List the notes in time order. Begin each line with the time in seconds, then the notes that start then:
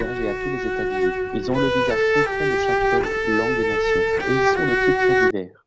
0.00 F#4
1.55 B4
1.90 A4
2.26 G4
3.04 A4
4.20 G4
4.55 F#4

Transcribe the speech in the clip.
âges et à tous les états de vie. Ils ont le visage concret de chaque peuple, langue et nation, et ils sont de types très divers.